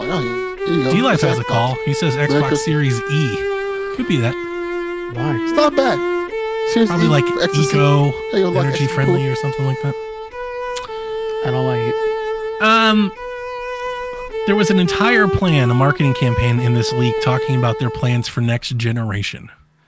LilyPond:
\new Staff \with { instrumentName = "violin" } { \time 4/4 \tempo 4 = 105 fis'4 g'4 a'8 b'8 a'4~ | a'4 g'2 f'4~ | f'4 e'4 f'4 a'4 | f'4 g'4 a'2~ |
a'2 b'4 a'4~ | a'2. b'4~ | b'4 a'4 g'4 fis'4 | b'4 a'2. | }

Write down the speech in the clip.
Like, oh, here you go. D Life It's has a call. He says Xbox Series E. Could be that. Why? It's not bad. Seriously, Probably like eco, Hey, yo, like energy extra friendly cool. or something like that. I don't like it. Um, there was an entire plan, a marketing campaign in this leak talking about their plans for next generation.